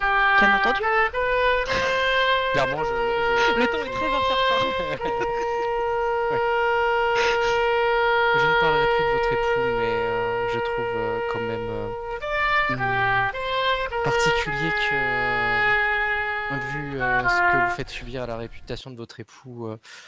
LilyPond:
\new Staff \with { instrumentName = "oboe" } { \time 4/4 \tempo 4 = 108 g'4. a'8 b'4 c''4~ | c''4 ais'2 c''4~ | c''4 ais'2.~ | ais'1~ |
ais'1~ | ais'2 d''4 g'4 | c''4 ais'4 gis'2~ | gis'2~ gis'8 fis'8 f'4 | }